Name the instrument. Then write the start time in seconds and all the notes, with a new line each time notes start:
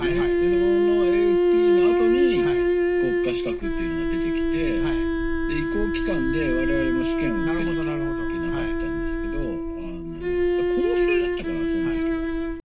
viola
0.00 F4
3.61 E4
10.21 F4
11.43 E4